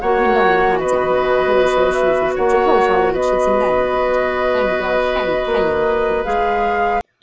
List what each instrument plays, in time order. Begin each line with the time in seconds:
0.00 bassoon A#3, clarinet F#4, oboe C#5, flute F#5
0.79 bassoon B3, oboe B4, flute D#5
1.93 flute E5
2.35 bassoon A#3, oboe C#5, flute F#5
3.13 bassoon B3, oboe B4, flute D#5
5.46 bassoon A#3
6.24 bassoon G#3, clarinet G#4, flute F5